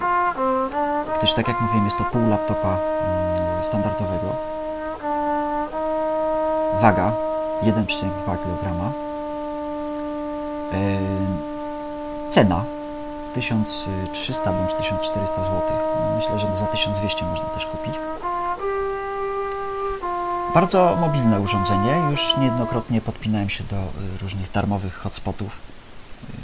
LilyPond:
\new Staff \with { instrumentName = "trombone" } { \time 4/4 \tempo 4 = 84 f'8 c'8 d'8 dis'8 f'4 dis'4~ | dis'2. d'4 | dis'2. d'4~ | d'1~ |
d'1 | dis'1~ | dis'4. f'8 g'2 | f'4 e'4 f'4 e'4 | }